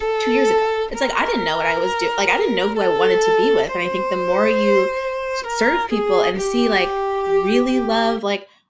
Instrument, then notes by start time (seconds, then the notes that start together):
violin
0.00 A4
0.93 A#4
2.75 A4
3.67 C5
5.43 A#4
5.89 G#4
6.37 G4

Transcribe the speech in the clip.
two years ago. It's like, I didn't know what I was doing. Like, I didn't know who I wanted to be with. And I think the more you serve people and see like really love, like,